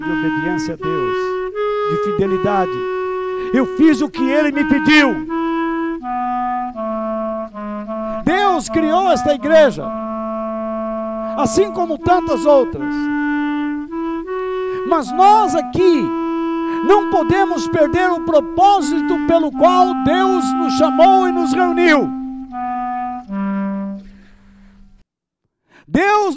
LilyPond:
\new Staff \with { instrumentName = "clarinet" } { \time 4/4 \tempo 4 = 80 dis'4 fis'4 gis'4 fis'4~ | fis'4. e'8 dis'4 e'4 | b4 a4 gis8 a8 b8 a8 | b8 gis8 a2. |
e'4 d'4. e'8 fis'4 | b4 e'2.~ | e'4 d'4 c'2~ | c'2 b4 g4 | }